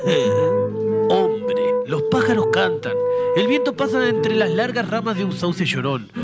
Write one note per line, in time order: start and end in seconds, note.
0.00 0.70 B4
0.71 1.40 A4
1.40 1.87 B4
1.88 2.81 A4
2.81 3.75 B4
3.76 4.70 A4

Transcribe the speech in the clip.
hombre. Los pájaros cantan, el viento pasa entre las largas ramas de un sauce llorón,